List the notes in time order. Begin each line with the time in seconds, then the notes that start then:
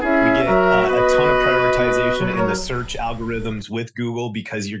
0.00 C#4 E4 G#4 E5
0.43 F#3 F#4 A#4
0.87 B3 B4 D#5
1.74 B2
2.19 F#3 C#5
2.37 A#4